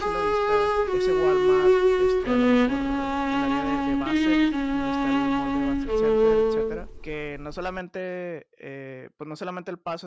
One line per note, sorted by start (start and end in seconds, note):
0.00 0.87 G#4
0.87 2.23 F#4
2.26 2.68 B3
2.68 4.04 C#4
4.06 4.51 D#4
4.51 5.87 C#4
5.87 6.78 A3